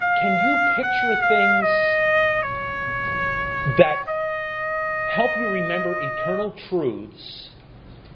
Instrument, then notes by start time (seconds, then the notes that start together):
trumpet
0.00 F5
0.82 F#5
1.21 F5
1.62 D#5
2.42 C#5
4.06 D#5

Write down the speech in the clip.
can you picture things that help you remember eternal truths